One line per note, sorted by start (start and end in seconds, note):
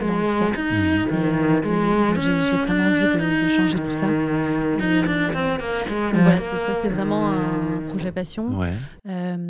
0.00 0.53 G#3
0.55 1.08 D#4
1.10 1.63 D#3
1.63 2.15 G#3
2.15 2.67 C#4
2.67 3.19 D4
3.19 3.72 D#4
3.75 4.79 D#3
4.79 5.05 D#4
5.06 5.32 D4
5.33 5.59 C4
5.59 5.86 A#3
5.88 6.14 G#3
6.14 6.37 F3
6.37 6.90 A#3
6.92 7.98 D#3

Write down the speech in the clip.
le handicap. Mhm. Et euh, des- donc j'ai vraiment envie de, de changer tout ça. Et euh, donc voilà, c'est ça, c'est vraiment un projet passion. Ouais.